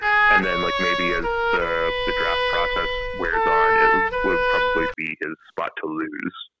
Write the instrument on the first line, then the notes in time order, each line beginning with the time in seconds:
oboe
0.01 G#4
0.42 C#5
1.23 A#4
1.60 B4
3.32 A4
4.11 B4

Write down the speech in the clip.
and then like maybe as the the draft process wears on, it would probably be his spot to lose.